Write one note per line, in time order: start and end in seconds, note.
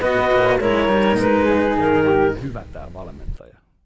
0.00 0.31 B3
0.00 0.59 F#4
0.00 0.58 B4
0.00 0.58 D#5
0.31 0.60 A#3
0.60 0.87 G#3
0.60 0.89 E4
0.60 1.45 A#4
0.60 1.18 C#5
0.87 1.16 G3
0.87 2.34 D#4
1.19 1.77 G#3
1.19 1.77 B4
1.45 2.03 G#4
1.77 2.35 D#3
1.77 2.37 A#4
2.04 2.34 G4